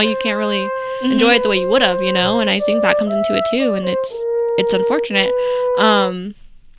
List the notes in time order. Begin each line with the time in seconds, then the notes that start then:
0.01 C5
1.28 B4
1.53 C5
2.58 D5
3.06 E5
3.59 D5
3.83 C5
4.10 A#4
5.10 B4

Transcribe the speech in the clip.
you can't really Mhm. enjoy it the way you would have, you know, and I think that comes into it too and it's it's unfortunate. Um